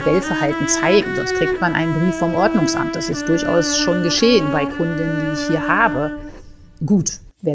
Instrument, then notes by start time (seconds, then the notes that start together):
cello
0.00 C#4
0.22 D#4
0.49 E4
1.02 F#4
1.56 E4
3.13 D4
4.19 C#4
4.71 D4